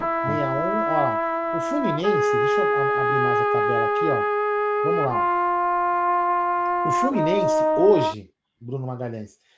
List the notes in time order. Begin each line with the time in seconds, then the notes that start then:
0.00 E4
2.03 G#4
5.08 F4
7.12 D#4